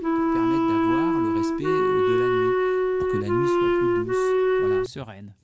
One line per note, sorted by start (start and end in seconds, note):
0.00 1.60 E4
1.60 3.22 F#4
3.25 4.05 F4
4.05 4.86 F#4